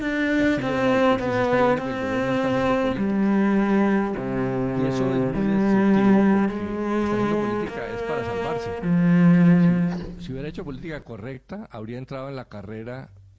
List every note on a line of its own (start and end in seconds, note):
0.00 0.59 D4
0.61 1.19 C4
1.19 1.78 B3
1.78 2.95 C4
2.97 4.14 G3
4.17 5.33 C3
5.33 6.49 G3
6.49 7.66 G#3
7.68 8.82 A#3
8.82 9.99 F3